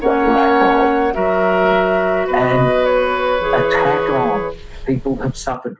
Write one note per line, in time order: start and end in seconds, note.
0.00 1.13 A#3
0.00 1.12 C#4
0.00 1.13 C#5
0.00 1.13 F#5
1.12 2.27 F#3
1.12 3.39 F#4
1.12 2.26 A#4
1.12 2.27 E5
2.26 3.40 B3
2.26 4.53 B4
2.26 2.85 D#5
2.85 4.54 C#5
3.40 4.53 E3
3.40 4.53 G#4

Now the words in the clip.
got lack of. And attack on people have suffered